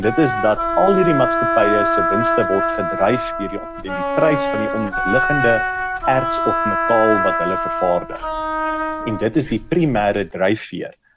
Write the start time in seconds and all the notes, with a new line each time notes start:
0.00 F#4
0.55 E4
3.86 C#4
4.90 F#4
6.00 E4
8.20 D#4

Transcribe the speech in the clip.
dit is dat al hierdie maatskappye se winste word gedryf deur die deur die prys van die onderliggende erts of metaal wat hulle vervaardig. En dit is die primêre dryfveer